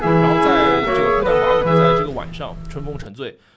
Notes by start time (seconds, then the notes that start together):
0.00 E3 E4 G#4 E5
0.40 C#4
0.63 B3
0.83 A#3 F#4 C#5
1.03 G#4
1.22 B3 A4 B4 D#5
1.64 E3 G#4 E5